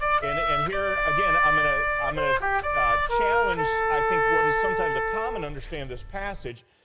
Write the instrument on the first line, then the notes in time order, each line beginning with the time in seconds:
oboe
0.00 D5
0.21 E5
0.71 D5
2.15 C5
2.40 G4
2.62 D5
3.09 A#4
3.56 A4